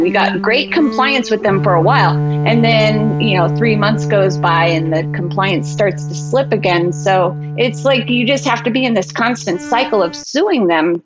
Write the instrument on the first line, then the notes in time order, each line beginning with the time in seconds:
double bass
0.00 G3
0.74 A3
1.47 D3
9.52 D4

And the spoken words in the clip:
We got great compliance with them for a while. And then, you know, three months goes by and the compliance starts to slip again. So it's like you just have to be in this constant cycle of suing them